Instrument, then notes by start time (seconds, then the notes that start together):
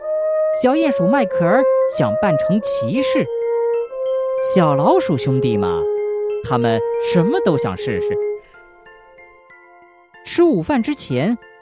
horn
0.00 D#5
0.65 C#5
1.28 C5
1.92 D#5
2.59 C#5
2.93 C5
3.24 A#4
3.89 C5
5.15 G#4
6.44 A#4
7.75 G#4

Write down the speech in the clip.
小鼹鼠麦克尔想扮成骑士，小老鼠兄弟嘛，他们什么都想试试。吃午饭之前。